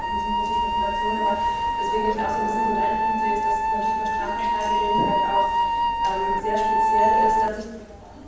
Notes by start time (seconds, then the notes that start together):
0.00 A#5
2.15 A5
4.25 A#5
6.42 A5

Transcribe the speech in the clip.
auch ein bisschen große Spekulation, aber deswegen ich auch so ein bisschen so deinen Punkt sehe, ist, dass natürlich bei Strafverteidigung halt auch ähm, sehr speziell ist, dass ich